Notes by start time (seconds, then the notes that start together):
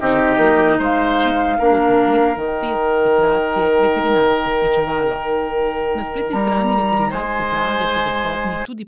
0.00 C4 D#4 G4 D#5
0.37 A#3
0.78 G#3 C5 F5
1.58 A#3 D4 A#4
2.35 D#3 D#4 G5
6.32 G3 A#5
7.10 G#3 C5 G#5